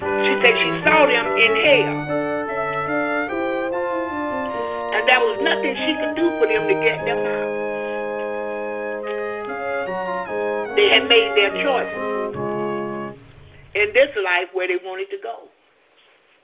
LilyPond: <<
  \new Staff \with { instrumentName = "trumpet" } { \time 4/4 \tempo 4 = 146 b'4 cis''4 d''4 e''4 | fis''2 e''4 f''4 | g''4 a''2 ais''4~ | ais''2 gis''4 g''4~ |
g''4 gis''2.~ | gis''2 dis''4 f''4 | ais''4 gis''4 fis''4 f''4 | dis''2 cis''2 | }
  \new Staff \with { instrumentName = "horn" } { \time 4/4 g'2 a'4 b'8 a'8~ | a'4 d''4 e''4 d''4 | c''2 d''2~ | d''2 dis''4 ais'4~ |
ais'4 c''2.~ | c''2. cis''4~ | cis''4 c''4 ais'4 gis'4 | ais'4 gis'8 fis'8 f'2 | }
  \new Staff \with { instrumentName = "trombone" } { \time 4/4 d'4 e'4 d'4. cis'8 | d'4 a'2. | g'4 f'2.~ | f'4 ais4 dis'2~ |
dis'1~ | dis'2 gis'2 | fis'8 f'8 dis'4 cis'2~ | cis'4 c'4 gis2 | }
  \new Staff \with { instrumentName = "tuba" } { \time 4/4 g4 fis8 e8 fis4 g8 a8 | d4 d'4 cis'4 d'4 | e'4 f'8 e'8 d'8 c'8 ais4~ | ais4 g4 c'8 d'8 dis'4 |
dis4 gis2.~ | gis2. cis'4 | fis4 gis4 ais8 c'8 cis'4 | fis4 gis4 cis2 | }
>>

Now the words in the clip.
she said she saw them in hell. And there was nothing she could do for them to get them out. They had made their choices in this life where they wanted to go.